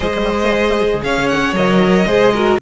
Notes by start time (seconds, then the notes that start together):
0.00 G#3 G#4 C5 D#5
1.03 C#4 C#5 F5
1.28 F#5
1.53 F#3 A#4 D#5
2.06 G#3 G#4 C5
2.33 F#4 A#4